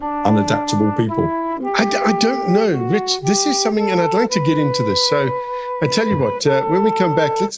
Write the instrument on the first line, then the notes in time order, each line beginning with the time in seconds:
saxophone
0.00 D4
1.06 E4
1.60 G4
2.68 F#4
3.20 G4
3.75 A4
4.28 B4
6.43 A4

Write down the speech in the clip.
unadaptable people? I, I don't know, Rich. This is something, and I'd like to get into this. So I tell you what, uh, when we come back, let's